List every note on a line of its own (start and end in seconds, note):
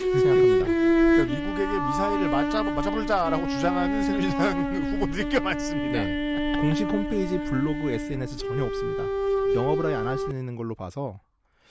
0.00 0.64 F#4
0.66 1.27 E4
1.27 3.21 D4
3.23 5.17 C#4
5.17 8.39 D4
8.39 10.31 G4